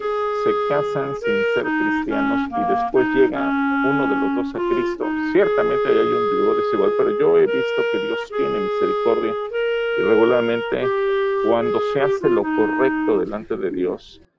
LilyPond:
\new Staff \with { instrumentName = "clarinet" } { \time 4/4 \tempo 4 = 145 gis'2. ais'4 | dis'4 cis'4 ais4 dis'4 | cis'2. f'4 | dis'4 gis'2.~ |
gis'2 ais'2 | gis'2. ais'4~ | ais'2 g'2 | gis'4 g'8 f'8 dis'2 | }